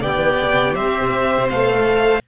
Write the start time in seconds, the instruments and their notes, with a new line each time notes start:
0.00 cello B3, viola G4, violin D5 G5
0.75 cello C4, violin C5 E5
1.49 cello A3, viola A4, violin F5